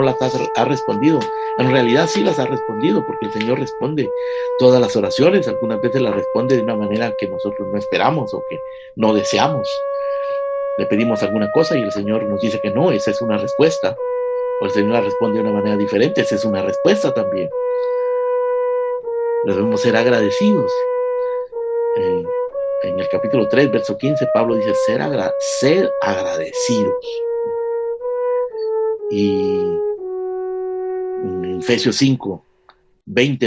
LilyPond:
\new Staff \with { instrumentName = "horn" } { \time 4/4 \tempo 4 = 60 a'1 | b'4 c''2.~ | c''4 cis''2 dis''4 | cis''2 b'2 |
cis''4. b'4. ais'8 b'8~ | b'4. ais'8. b'16 cis''4. | dis''8 c''8 cis''4. b'8 ais'4 | b'8 a'8 gis'4 fis'2 | }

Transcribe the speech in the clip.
las ha, respondido, en realidad sí las ha respondido, porque el Señor responde todas las oraciones, algunas veces las responde de una manera que nosotros no esperamos o que no deseamos. Le pedimos alguna cosa y el Señor nos dice que no, esa es una respuesta. O el Señor la responde de una manera diferente, esa es una respuesta también. Debemos ser agradecidos. Eh, en el capítulo 3, verso 15, Pablo dice, ser, ser agradecidos. Y en Efesios 5, 20,